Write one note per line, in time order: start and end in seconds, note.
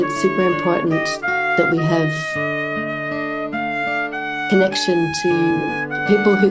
0.01 0.89 C#5
0.90 1.19 D#5
1.21 1.76 F5
1.76 3.52 D#5
3.52 4.10 F5
4.11 4.70 F#5
4.71 5.88 G#5
5.89 6.48 F#5